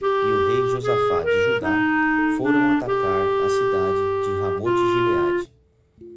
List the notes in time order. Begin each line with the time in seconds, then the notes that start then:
0.01 G4
0.81 G#4
1.23 A#4
1.61 D#4
2.41 D4
2.85 G4
4.63 F4